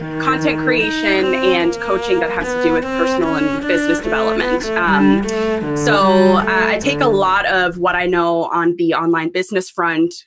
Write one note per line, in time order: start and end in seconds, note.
0.00 0.80 D#3
0.80 1.20 D#4
1.21 1.61 C4
1.61 2.41 A#3
2.42 2.82 B3
2.82 3.22 C4
3.23 3.62 C#4
3.62 4.02 D4
4.03 4.40 A3
4.40 4.60 B3
4.62 4.82 A3
4.86 5.23 G3
5.23 5.61 A3
5.61 5.99 D3
5.99 6.39 G3
6.41 6.81 A3
6.83 7.23 D3